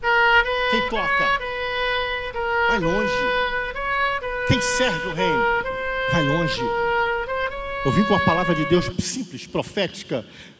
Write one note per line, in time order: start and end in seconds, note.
0.03 0.43 A#4
0.43 0.90 B4
0.94 1.39 C#5
1.39 2.33 B4
2.34 2.80 A#4
2.81 3.74 B4
3.74 4.21 C#5
4.21 5.15 B4
5.17 5.64 A#4
5.64 6.57 C5
6.57 7.27 A#4
7.27 7.50 C5
7.50 8.90 C#5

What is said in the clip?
Quem toca, vai longe. Quem serve o reino, vai longe. Eu vim com a palavra de Deus simples, profética.